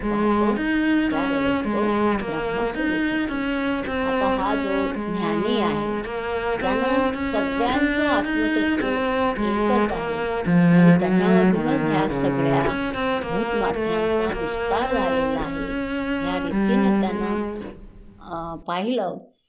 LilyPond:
\new Staff \with { instrumentName = "cello" } { \time 4/4 \tempo 4 = 109 gis4 dis'4 cis'4 gis4 | ais4 dis'4 cis'4 c'4 | cis'4 gis2 ais4 | c'4 cis'4 d'4 dis'4 |
c'4 gis4 ais4 f4 | fis4 dis4 cis4 cis'8 c'8 | ais4 a4 ais4 c'4 | cis'2 g4 gis4 | }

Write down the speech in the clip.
पाहतो त्यावेळेस तो ब्रह्मस्वरूप होतो. आता हा जो ज्ञानी आहे त्यानं सगळ्यांचं आत्मतत्व एकच आहे आणि त्याच्यामधूनच ह्या सगळ्या भूतमात्रांचा विस्तार झालेला आहे. ह्या रीतीनं त्यानं पाहिलं